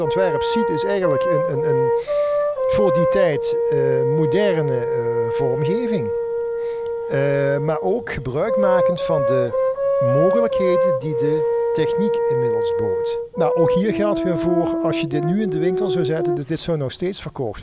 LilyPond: \new Staff \with { instrumentName = "horn" } { \time 4/4 \tempo 4 = 117 ais'2 c''4 ais'4 | d''4 c''4. ais'4.~ | ais'1~ | ais'1~ |
ais'8 c''4 cis''4 c''8 cis''4~ | cis''8 c''4 ais'2~ ais'8~ | ais'2 b'4 e'4~ | e'4. f'8 fis'4. f'8 | }